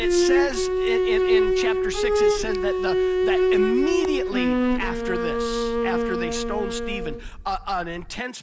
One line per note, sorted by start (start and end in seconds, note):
0.00 0.48 F4
0.52 1.93 F#4
1.93 2.41 G#4
2.44 4.32 F#4
4.32 4.79 B3
4.82 7.20 A#3